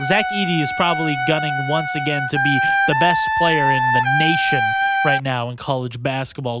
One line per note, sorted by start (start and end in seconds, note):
0.00 2.31 F#5
2.33 2.90 G5
2.90 4.04 A5
4.04 5.20 G5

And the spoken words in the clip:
Zach Edey is probably gunning once again to be the best player in the nation right now in college basketball.